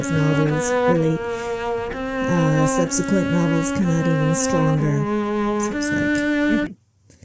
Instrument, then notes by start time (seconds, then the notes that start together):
cello
0.00 C#4
0.49 B3
0.96 A#3
1.92 C4
2.87 C#4
3.82 C4
4.77 G#3
5.72 D4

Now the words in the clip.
of novels really. Uh, subsequent novels come out even stronger. Seems like. Mm-hmm.